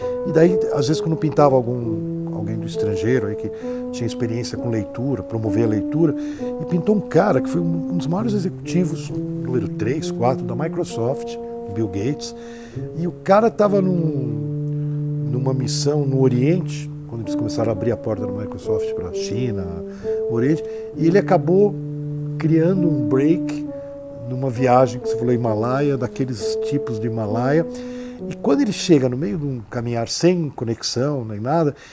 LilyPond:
\new Staff \with { instrumentName = "tuba" } { \time 4/4 \tempo 4 = 66 b8 a8 gis8 fis8 e4 a4 | b4 cis'4 d'4 b4 | c'4 c8 d8 e4 f4 | ais2 cis4 d4~ |
d2. d'8 cis'8 | b8 a8 g4 a4 d4~ | d4 d'4 cis'4 b8 a8 | gis4 a4 b4 fis4 | }